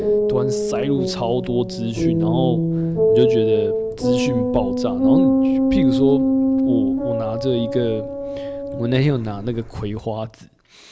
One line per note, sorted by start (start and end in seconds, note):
0.00 0.95 G#3
0.95 1.95 F#3
1.96 2.95 E3
2.95 3.95 A3
4.01 4.98 B3
4.98 6.97 C4
6.97 8.97 C#4